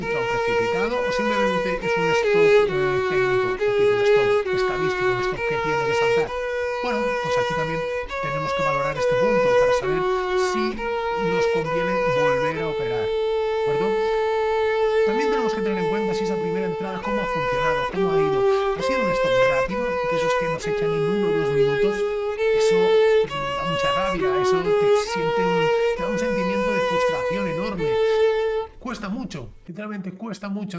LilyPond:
\new Staff \with { instrumentName = "violin" } { \time 4/4 \tempo 4 = 67 ais'4 b'4 ais'8 gis'8 fis'4 | gis'4 fis'4 ais'4 b'4~ | b'4 cis''4 b'4 fis'4 | ais'4 b'4 a'2~ |
a'2. b'4 | g'4 c''4 b'4 gis'4~ | gis'4 a'4 cis''4 fis'8 gis'8 | ais'4 b'2 a'4 | }